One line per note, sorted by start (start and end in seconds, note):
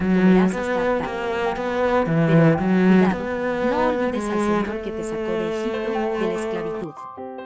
0.00 0.51 F#3
0.51 1.03 B3
1.05 1.56 A#3
1.56 2.06 B3
2.06 2.58 E3
2.58 3.10 F#3
3.11 4.13 B3
4.13 4.65 G#3
4.66 6.84 A3